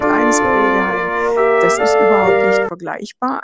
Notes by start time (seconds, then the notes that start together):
0.00 D4 F4 A4 D5
0.43 C4
0.87 A#3 A#4
1.36 G4 E5
1.76 A3 A4 D5 F5
2.23 G3 A#4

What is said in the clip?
kleines Pflegeheim. Das ist überhaupt nicht vergleichbar.